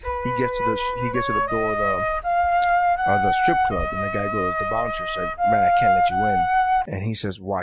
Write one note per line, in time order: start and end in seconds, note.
0.03 1.13 B4
1.13 1.47 C#5
1.47 2.21 D#5
2.23 2.96 F5
2.96 3.69 F#5
3.69 5.36 D#5
5.37 6.09 F5
6.09 6.83 F#5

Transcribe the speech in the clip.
he gets to the he gets to the door of the of the strip club and the guy goes the bouncer said man I can't let you in and he says why?